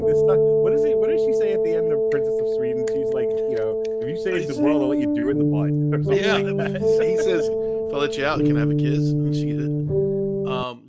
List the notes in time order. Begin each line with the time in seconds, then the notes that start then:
0.00 A3
4.55 D4
5.32 D3
6.04 G3
6.79 A3
8.35 D3
9.88 G3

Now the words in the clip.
this stuff. What is it? What does she say at the end of Princess of Sweden? She's like, you know, if you save the world, I'll let you do it in the butt or something. yeah. like he says, "If I let you out, can I have a kiss?" And she, um,